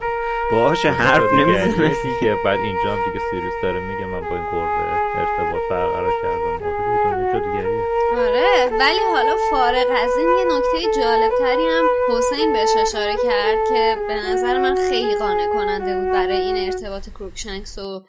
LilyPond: \new Staff \with { instrumentName = "flute" } { \time 4/4 \tempo 4 = 114 ais'2 c''4 ais'4~ | ais'1 | gis'2~ gis'8 ais'4.~ | ais'8 gis'4 fis'8 gis'8 ais'4 b'8~ |
b'8 a'2 b'4.~ | b'8 a'4 b'2 a'8~ | a'8 gis'8 b'8 a'4 gis'8 fis'4~ | fis'8 gis'4. fis'2 | }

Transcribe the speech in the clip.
باشه حرف نمی‌زنه. دیگه بعد اینجا هم دیگه سیریوس داره میگه من با این گربه ارتباط برقرار کردم. آره دیگه دنیا جادوگریه. آره ولی حالا فارغ از این یه نکته جالب تری هم حسین بهش اشاره کرد که به نظر من خیلی قانع کننده بود برای این ارتباط کروکشنکس و